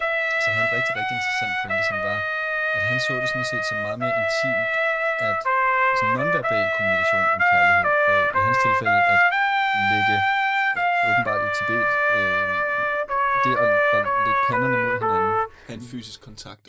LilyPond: \new Staff \with { instrumentName = "trumpet" } { \time 4/4 \tempo 4 = 124 e''2 fis''4. e''8 | dis''1~ | dis''16 e''2. c''8.~ | c''8. d''8 e''2 f''8.~ |
f''16 d''4 c''4 f''4 g''8.~ | g''2~ g''16 f''4 d''8.~ | d''2. cis''4 | d''4 cis''4 b'4 a'4 | }